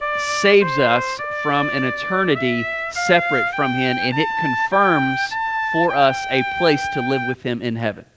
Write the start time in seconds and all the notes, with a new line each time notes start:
0.00 D5
0.60 C5
1.17 D5
2.34 E5
2.95 F5
3.52 G5
4.11 A5
4.71 G5
5.30 A5
5.89 G5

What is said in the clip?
saves us from an eternity separate from Him, and it confirms for us a place to live with Him in heaven.